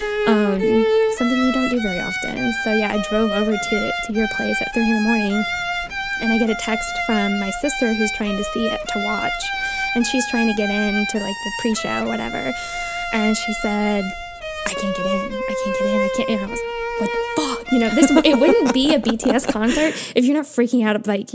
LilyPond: \new Staff \with { instrumentName = "violin" } { \time 4/4 \tempo 4 = 102 gis'4 a'4 e''4 fis''4 | g''4 dis''4 f''4 g''4 | gis''4 f''4 g''4 f''4~ | f''4 g''4 dis''4 f''4 |
g''4 gis''4 g''4 ais''4 | e''8 f''2.~ f''8~ | f''8 dis''8 cis''4 c''2 | ais'2 f''4 ais'4 | }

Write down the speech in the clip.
Um, something you don't do very often. So yeah, I drove over to to your place at three in the morning. And I get a text from my sister who's trying to see it to watch. And she's trying to get in to like the pre show, whatever. And she said, I can't get in. I can't get in. I can't. And I was like, what the fuck? You know, this it wouldn't be a BTS concert if you're not freaking out like